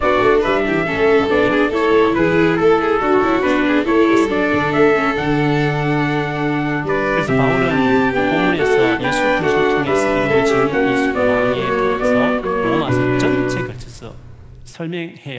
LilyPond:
<<
  \new Staff \with { instrumentName = "trumpet" } { \time 4/4 \tempo 4 = 140 d''4 e''2 d''4 | cis''4 b'4 a'2 | b'4 cis''4 d''4 e''4 | fis''1 |
d''4 e''4 a''4 g''4 | fis''4 g''4 fis''4 e''4~ | e''4 fis''4 d''4 cis''4 | d''4 cis''4 b'2 | }
  \new Staff \with { instrumentName = "violin" } { \time 4/4 fis'4 b'8 g'8 a'4. gis'8 | a'4 gis'4 a'8 gis'8 fis'4~ | fis'8 gis'8 a'2.~ | a'1 |
b'4 g'2. | a'4 b'4 fis'4 b'4 | a'8 g'8 fis'2.~ | fis'4. e'8 d'2 | }
  \new Staff \with { instrumentName = "viola" } { \time 4/4 d'2 cis'4 d'4 | e'2. fis'8 e'8 | d'4 e'4 d'4. cis'8 | d'1~ |
d'4 c'2 d'4 | fis'8 e'8 d'2. | cis'2 b4 ais4 | b4 ais4 fis2 | }
  \new Staff \with { instrumentName = "tuba" } { \time 4/4 b8 a8 g8 e8 a4 b4 | a4 e4 a4 d'8 cis'8 | b4 a8 g8 fis8 d8 a4 | d1 |
g4 c4 c'4 b4 | a4 b4 a4 g4 | a4 ais4 b4 fis4 | b4 fis4 b,2 | }
>>